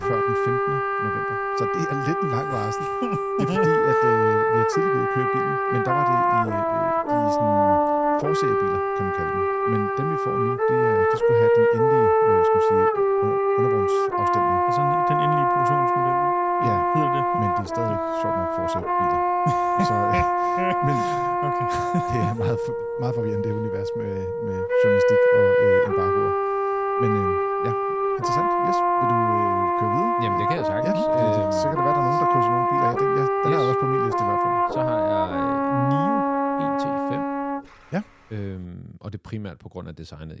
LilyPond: \new Staff \with { instrumentName = "trombone" } { \time 4/4 \tempo 4 = 51 g'2. a'4 | g'4 f'8 e'8 d'4 g'4~ | g'4 a'8 ais'8 a'4 g'4 | f'2. e'4 |
f'2. ais'4~ | ais'4 b'4 g'2 | f'2 dis'4 f'4 | g'4 f'8 dis'8 cis'2 | }